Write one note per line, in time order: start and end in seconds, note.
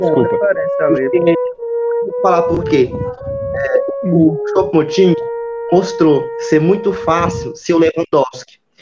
0.00 0.51 A#4
0.52 1.01 C#5
1.01 1.53 B4
1.58 2.08 A#4
2.08 2.59 B4
2.59 2.85 A4
2.89 3.16 B4
3.17 4.22 C#5
4.22 4.74 G#4
4.74 7.62 A#4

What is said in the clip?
Desculpa. Vou falar por quê. É, o Choupo-Moting mostrou ser muito fácil ser o Lewandowski.